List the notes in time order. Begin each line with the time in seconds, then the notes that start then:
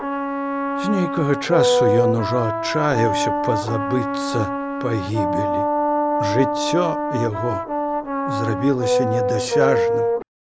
0.00 C#4
1.46 B3
2.17 E4
2.93 D4
3.68 C#4
5.12 D4
7.31 E4
7.67 D4
8.04 C#4
8.77 B3
9.47 A#3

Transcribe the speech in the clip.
З нейкага часу ён ужо адчаяўся пазабыцца пагібелі. Жыццё яго зрабілася недасяжным